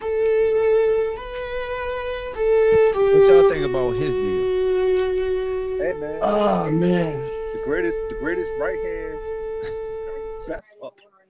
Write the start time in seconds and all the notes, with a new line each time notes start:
0.01 A4
1.17 B4
2.35 A4
2.93 G4
3.53 F#4
5.87 A4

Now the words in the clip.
that you uh, got me. What y'all think about his deal? Hey man, oh man. the greatest, the greatest right hand basketball.